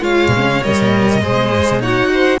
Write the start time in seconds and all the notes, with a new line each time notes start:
0.00 G#3 F4 C#5 F5
0.35 C#4
0.63 G3 A#4 D#5
1.21 G#3 G#4 C5
1.79 D#4 F#4 C#5 F#5
2.13 C5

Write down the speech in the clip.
que realmente se merece Jaime Lozano.